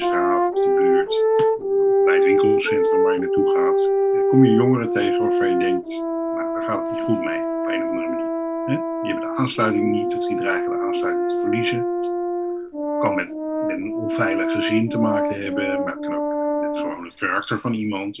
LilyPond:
\new Staff \with { instrumentName = "horn" } { \time 4/4 \tempo 4 = 113 f'4 g'4 a'4 g'4~ | g'4 a'4 g'2~ | g'4 f'2 e'4~ | e'1~ |
e'2 f'2~ | f'1 | d'4 dis'4 e'2 | d'4 cis'4 d'2 | }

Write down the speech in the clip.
straat of de buurt, of, bij het winkelcentrum waar je naartoe gaat, kom je jongeren tegen waarvan je denkt, nou, daar gaat het niet goed mee, op een of andere manier. Die hebben de aansluiting niet of die dreigen de aansluiting te verliezen. Kan met, met een onveilig gezin te maken hebben, maar het kan ook met gewoon het karakter van iemand